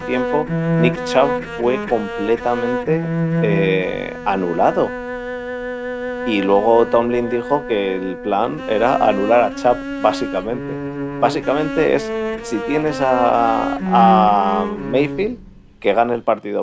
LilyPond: \new Staff \with { instrumentName = "cello" } { \time 4/4 \tempo 4 = 126 b4 e4 b4 ais8 gis8 | ais4 b4 e2 | b1~ | b1~ |
b2 c'2 | cis'2 cis2 | cis'4 a4 ais4 c'4 | cis'4 fis4 gis4 cis4 | }